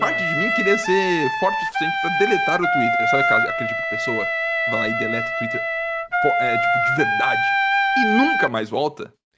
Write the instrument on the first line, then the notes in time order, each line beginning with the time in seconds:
trumpet
0.00 E5
0.83 A5
1.74 G5
2.61 F5
3.47 E5
6.11 F5
6.98 G5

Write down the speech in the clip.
Parte acho. de mim queria ser forte o suficiente pra deletar o Twitter. Sabe aquela- aquele tipo de pessoa que vai lá e deleta o Twitter, for- é, tipo, de verdade, e nunca mais volta?